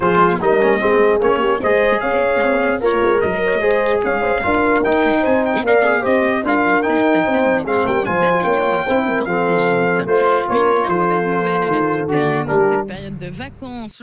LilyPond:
<<
  \new Staff \with { instrumentName = "trumpet" } { \time 4/4 \tempo 4 = 149 c''4 dis''2 cis''4 | dis''4 f''2 cis''4 | dis''2 f''2 | g''4 gis''8 g''8 f''4 dis''4 |
f''4 g''2 f''8 g''8 | gis''4 g''2 f''4~ | f''4 c''4 cis''4 c''4~ | c''2 d''4 ais'4 | }
  \new Staff \with { instrumentName = "horn" } { \time 4/4 gis'4 ais'4 gis'4. g'8 | c''4 cis''2 f'4 | ais'8 cis''8 c''4 cis''8 c''8 ais'4~ | ais'4 c''4 d''4 c''4 |
ais'2 c''4 gis'8 ais'8 | c''4 cis''4 c''8 ais'8 a'4~ | a'4 c''4 ais'4 a'4~ | a'2. g'4 | }
  \new Staff \with { instrumentName = "trombone" } { \time 4/4 f'4 dis'8 cis'8 c'4 cis'4 | gis'2. ais'4~ | ais'4 gis'2 f'4 | dis'2 ais'8 gis'8 g'4 |
f'4 dis'2 c'4 | f'2 e'4 c'4~ | c'4 f'2.~ | f'2 fis'4 d'4 | }
  \new Staff \with { instrumentName = "tuba" } { \time 4/4 f4 g4 gis4 ais4 | gis4 cis'4 c'4 ais8 gis8 | fis4 gis4 cis'4 d'4 | dis'4 c'4 ais4 c'4 |
d'4 dis'4 c'4 gis8 g8 | f4 ais4 c'4 f4~ | f4 a4 ais4 f4~ | f4 dis4 d4 g4 | }
>>